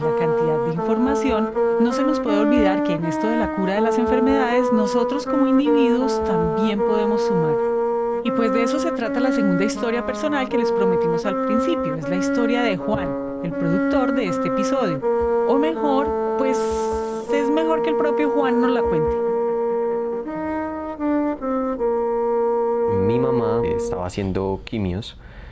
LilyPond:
\new Staff \with { instrumentName = "bassoon" } { \time 4/4 \tempo 4 = 80 ais4 a4 ais8 c'8 d'4 | dis'4 a4 b4 c'8 ais8 | a4 ais2 c'4 | cis'4 gis4 ais4 c'4 |
cis'4 cis4 cis'4 c'4 | ais4 a2 ais4~ | ais2. dis'4 | d'8 c'8 ais2. | }